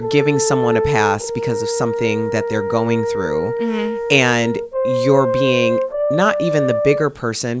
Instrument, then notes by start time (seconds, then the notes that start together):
horn
0.00 A4
1.20 A#4
4.72 C5
5.90 D5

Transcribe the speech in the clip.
giving someone a pass because of something that they're going through, mm-hmm. and you're being not even the bigger person